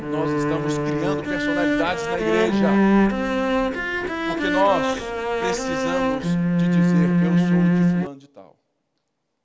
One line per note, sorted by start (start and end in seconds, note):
0.00 1.24 D3
1.24 1.86 D4
1.88 2.18 A#3
2.18 2.49 A3
2.49 3.10 G3
3.10 3.72 C4
3.74 4.05 F4
4.07 4.38 E4
4.38 4.66 D4
4.66 4.97 C4
4.97 5.57 A#3
5.57 6.19 C4
6.22 8.07 F3